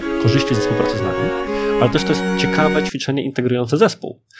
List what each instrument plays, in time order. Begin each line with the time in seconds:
0.00 cello C#4, viola E4, violin G#4 C#5
0.48 cello B3, viola D#4
0.96 cello A#3, viola C#4, violin F#4
1.46 cello G#3, violin G#4
1.93 cello F#3, violin A#4 F#5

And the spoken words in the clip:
korzyści ze współpracy z nami, ale też to jest ciekawe ćwiczenie integrujące zespół.